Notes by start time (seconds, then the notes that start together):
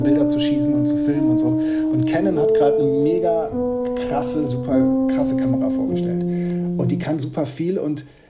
0.00 D4
1.13 D#4
2.34 A3
3.51 B3
4.70 C4
5.87 F3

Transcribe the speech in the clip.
Bilder zu schießen und zu filmen und so. Und Canon hat gerade eine mega krasse, super krasse Kamera vorgestellt. Und die kann super viel und